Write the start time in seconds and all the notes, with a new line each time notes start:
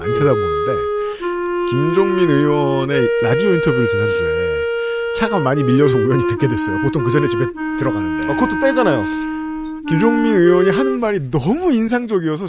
0.00 G#4
1.19 F4
2.89 A#4
5.51 G#4
5.79 G4
6.08 F4
6.36 D#4
6.95 F4
7.53 D#4
9.82 D4
10.41 G4